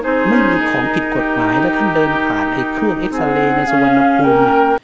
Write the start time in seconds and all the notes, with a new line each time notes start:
0.00 C4 D#4 G#4 C5
0.28 C#4
0.59 D#4 A#4
1.16 G4
3.10 C4 G#4 F#5
3.65 C#4 F5
4.22 A#3 A#4 G5